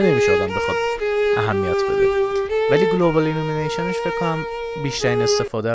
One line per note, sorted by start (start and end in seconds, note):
0.00 0.48 G#4
0.48 0.98 A#4
0.99 1.49 G#4
1.50 2.49 G4
2.49 2.99 A4
3.01 4.99 A#4
4.99 5.48 G#4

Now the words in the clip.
نمیشه آدم بخواد اهمیت بده. ولی global illumination ش فکر کنم بیشترین استفاده